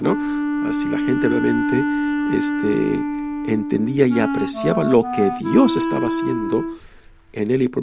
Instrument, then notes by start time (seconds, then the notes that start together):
clarinet
0.00 D4
4.07 C#4
4.51 A3
4.97 B3
5.41 E4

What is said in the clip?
¿no? Ah, si la gente realmente este, entendía y apreciaba lo que Dios estaba haciendo en él y por